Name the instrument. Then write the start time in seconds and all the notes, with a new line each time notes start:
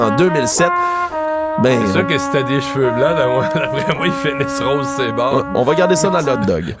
trombone
0.00 C#4
0.25 D#4
0.58 F4
1.11 D#4
1.69 C#4
2.82 D#4
3.96 C#4
5.66 D#4
6.23 C#4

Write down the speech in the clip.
en 2007. Ben, C'est on, sûr que si t'as des cheveux blancs, d'après moi, ils finissent roses, c'est bon. on va garder ça dans le hot dog.